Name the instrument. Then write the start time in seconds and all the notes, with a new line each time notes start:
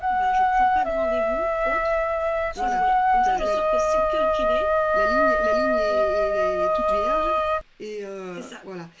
flute
0.00 F#5
0.84 E5
2.56 F#5
3.38 D#5